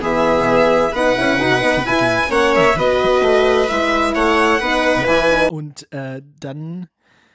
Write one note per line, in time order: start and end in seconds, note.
0.00 0.92 E3
0.00 0.92 B3
0.00 0.91 G#4
0.00 0.95 E5
0.91 1.15 B3
0.91 1.15 D#4
0.91 2.29 B4
0.91 1.85 F#5
1.15 1.39 C#4
1.15 1.38 E4
1.38 1.61 D#4
1.38 1.59 F#4
1.59 1.84 B3
1.59 1.82 D#4
1.85 2.29 E4
1.85 2.26 E4
1.85 2.31 G#5
2.26 2.75 A#3
2.26 2.72 C#4
2.26 2.76 C#5
2.26 2.54 F#5
2.55 2.78 E5
2.76 3.21 B3
2.76 3.68 F#4
2.76 4.13 B4
2.76 3.68 D#5
3.21 3.67 A3
3.68 4.14 G#3
3.68 4.60 E4
3.68 4.14 E5
4.14 4.60 A3
4.14 4.59 C#5
4.14 5.06 F#5
4.59 5.06 B3
4.59 5.06 D#4
4.59 5.49 B4
5.06 5.49 E3
5.06 5.28 E4
5.06 5.49 G#5
5.30 5.49 D#4